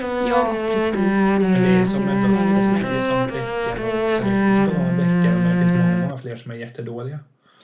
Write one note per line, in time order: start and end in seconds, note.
0.00 0.46 B3
0.46 0.92 A3
0.95 1.41 G3
1.41 1.87 F#3
1.87 2.80 G3
2.82 3.29 C4
3.29 3.75 A#3
3.77 4.22 A3
4.22 4.69 G3
4.69 6.09 F3